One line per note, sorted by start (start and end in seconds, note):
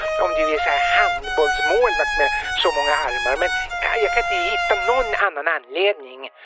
0.00 0.57 D#5
0.57 1.18 F5
1.23 1.81 F#5
1.81 2.43 G#5
2.43 2.59 F#5
2.59 3.05 A#5
3.08 3.35 G#5
3.35 3.66 F#5
3.69 5.22 F5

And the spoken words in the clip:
om du är så här handbollsmålvakt med så många armar, men jag kan inte hitta någon annan anledning.